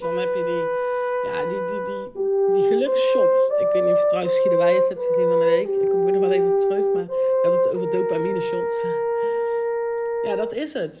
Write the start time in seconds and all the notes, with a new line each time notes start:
0.01 B4
2.15 G4
2.85 C5
3.50 D5
4.23 C5
4.95 B4
5.64 G4
7.08 C5
7.75 A#4